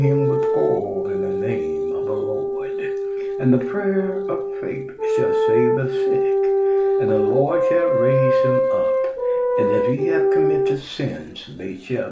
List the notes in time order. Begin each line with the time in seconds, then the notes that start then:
0.00 A4
0.83 G4
4.98 A4
5.82 G4
7.48 C5
9.16 B4
9.97 G4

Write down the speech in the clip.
him with oil in the name of the Lord. And the prayer of faith shall save the sick, and the Lord shall raise him up. And if he have committed sins, they shall